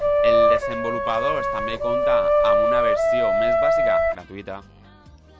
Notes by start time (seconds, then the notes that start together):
0.00 D5
0.60 C#5
1.79 D5
2.96 E5